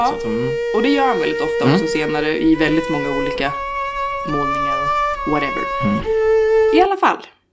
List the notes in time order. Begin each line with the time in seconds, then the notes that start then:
0.00 A#4
2.53 B4
3.43 C#5
4.29 D5
5.14 C#5
6.03 A4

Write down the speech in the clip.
något sätt. Mm. Och det gör han väldigt ofta också senare i väldigt många olika målningar och whatever. I alla fall.